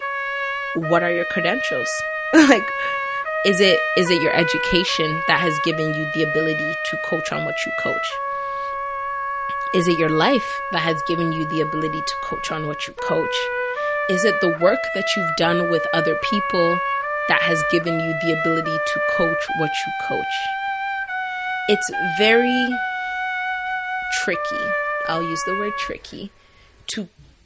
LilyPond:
\new Staff \with { instrumentName = "trumpet" } { \time 4/4 \tempo 4 = 74 cis''4 dis''2 cis''4 | dis''4 b'4 cis''4 dis''4~ | dis''4 e''4 cis''2~ | cis''1 |
b'4 d''4 e''4 d''4 | cis''4 d''4 e''4 d''4 | g''2 fis''4 g''4 | fis''2 d''4 cis''4 | }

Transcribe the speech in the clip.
what are your credentials? like is it is it your education that has given you the ability to coach on what you coach? Is it your life that has given you the ability to coach on what you coach? Is it the work that you've done with other people that has given you the ability to coach what you coach? It's very tricky, I'll use the word tricky, to